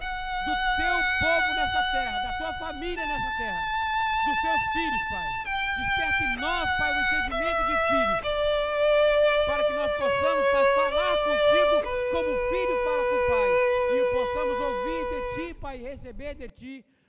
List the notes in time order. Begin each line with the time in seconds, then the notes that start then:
0.00 F#5
2.96 A5
5.45 G5
6.38 F#5
7.30 E5
8.23 D5
10.00 C#5
10.91 D5
11.84 B4